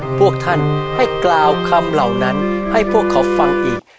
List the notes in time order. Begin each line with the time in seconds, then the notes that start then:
0.00 C3 G4 C5 D#5
0.49 D3
0.93 D#3
1.42 F3
1.91 G3 D5
2.38 F4
2.64 E4
2.84 F4 B4